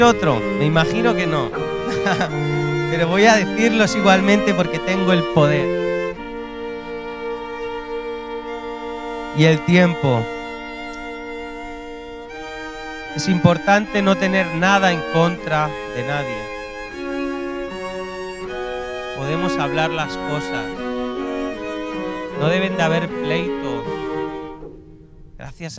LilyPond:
<<
  \new Staff \with { instrumentName = "violin" } { \time 4/4 \tempo 4 = 78 c''4 d''4 dis''4 f''4 | g''4 f''8 dis''8 d''4 c''4 | ais'2. f''4~ | f''1 |
g''2 gis''4 g''4 | gis''2. ais''4 | gis''2 fis''4 dis''4~ | dis''4 cis''4 b'8 ais'4. | }
  \new Staff \with { instrumentName = "violin" } { \time 4/4 gis'2 g'4 ais'4~ | ais'4 c''4 ais'4 a'4 | ais'1~ | ais'1~ |
ais'2 c''4 cis''4 | c''2 cis''2 | dis''4 cis''8 b'8 ais'4 fis'4 | b'4. ais'8 gis'4 g'4 | }
  \new Staff \with { instrumentName = "viola" } { \time 4/4 dis'4 f'4 ais4 f'4 | dis'8 d'8 c'4 f'2 | d'1~ | d'1 |
dis'1~ | dis'2 f'4 fis'4~ | fis'4 f'4 cis'4 b8 cis'8 | dis'4 gis8 ais8 b8 cis'8 dis'4 | }
  \new Staff \with { instrumentName = "double bass" } { \time 4/4 gis8 g8 f4 dis4 d4 | g4 a4 ais4 f4 | ais1~ | ais1 |
dis'4 d'4 c'4 ais4 | gis2 cis'4 fis4 | b4 cis'4 fis4 b8 ais8 | gis8 fis8 f8 g8 gis4 dis4 | }
>>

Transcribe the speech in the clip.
otro? Me imagino que no. Pero voy a decirlos igualmente porque tengo el poder. Y el tiempo. Es importante no tener nada en contra de nadie. Podemos hablar las cosas. No deben de haber pleitos. Gracias